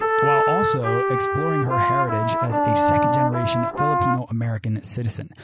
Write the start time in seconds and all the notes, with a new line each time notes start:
0.00 A4
0.83 G4
1.69 F4
2.08 E4
2.50 D4
3.32 E4
3.77 F4